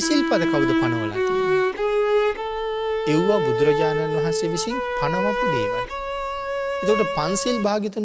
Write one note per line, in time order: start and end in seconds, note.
0.00 1.14 E4
1.14 1.73 F#4
1.76 2.35 G#4
2.36 4.68 A4
4.68 5.86 B4
5.89 7.64 C#5